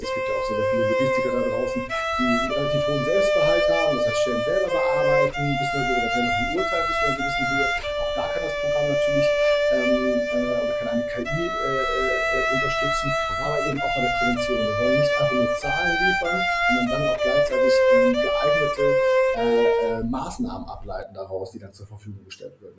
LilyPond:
\new Staff \with { instrumentName = "violin" } { \time 4/4 \tempo 4 = 96 c''2. e''4 | d''2.~ d''8 c''8~ | c''8 f''2 e''4 f''8~ | f''8 d''2.~ d''8~ |
d''2 e''2~ | e''2 f''4 d''4~ | d''4 g''4 f''4 dis''8 d''8 | c''4 d''4 c''4 ais'4 | }